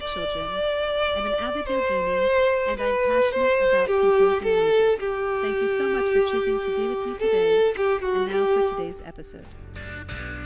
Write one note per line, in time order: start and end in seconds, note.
0.00 1.65 D5
1.65 2.77 C5
2.77 3.32 B4
3.32 3.87 C5
3.87 4.42 G4
4.43 4.99 A4
4.99 7.19 G4
7.19 7.74 A4
7.77 8.02 G4
8.02 8.29 F#4
8.31 8.87 G4